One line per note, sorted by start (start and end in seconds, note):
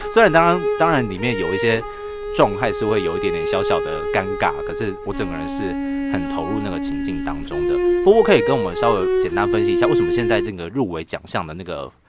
0.00 1.16 G#4
1.18 1.78 A#4
1.79 5.09 G#4
5.10 7.50 C#4
7.50 8.10 F4
8.11 8.71 A#4
8.71 8.98 G#4
8.98 9.28 F#4
9.30 10.48 F4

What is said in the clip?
虽然当然当然里面有一些。状态是会有一点点小小的尴尬，可是我整个人是很投入那个情境当中的。波波可以跟我们稍微简单分析一下，为什么现在这个入围奖项的那个